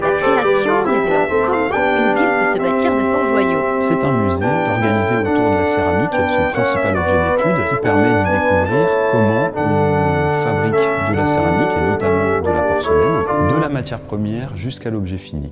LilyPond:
<<
  \new Staff \with { instrumentName = "trumpet" } { \time 4/4 \tempo 4 = 140 d''2 e''4. f''8 | g''4 f''4 e''2~ | e''2~ e''16 g''4.~ g''16~ | g''16 fis''2 g''4 fis''8 e''16~ |
e''16 d''4 e''4 fis''4 gis''8.~ | gis''16 a''2 fis''4.~ fis''16~ | fis''4 e''4 fis''2 | e''4 d''4 cis''4 d''4 | }
  \new Staff \with { instrumentName = "horn" } { \time 4/4 b'8 c''8 b'8 a'8 g'4 a'4 | g'1~ | g'2.~ g'16 a'8.~ | a'2~ a'16 b'4 cis''8.~ |
cis''16 b'4. a'4. b'8.~ | b'16 cis''2 a'4.~ a'16~ | a'1~ | a'8 g'8 f'8 g'8 a'2 | }
  \new Staff \with { instrumentName = "trombone" } { \time 4/4 g'8 a'8 g'8 f'8 e'8 d'8 c'4 | d'2 c'2~ | c'2~ c'16 d'4 e'8.~ | e'16 d'2. cis'8.~ |
cis'16 fis'4 e'4 d'4.~ d'16~ | d'16 e'2 d'4.~ d'16~ | d'4 cis'4 d'2 | cis'4 d'4 e'4 f'4 | }
  \new Staff \with { instrumentName = "tuba" } { \time 4/4 g'4 g4 c'8 b8 a4 | b2 c'2~ | c'2~ c'16 b4 cis'8.~ | cis'16 d'2 b4 ais8.~ |
ais16 b4 cis'4 d'4 b8.~ | b16 a2 d4.~ d16~ | d4 a4 d8 e8 fis8 g8 | a4 ais4 a4 d4 | }
>>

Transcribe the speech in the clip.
la création, révélant comment une ville peut se bâtir de son joyau. C'est un musée organisé autour de la céramique, son principal objet d'étude, qui permet d'y découvrir comment on fabrique de la céramique, et notamment de la porcelaine, de la matière première jusqu'à l'objet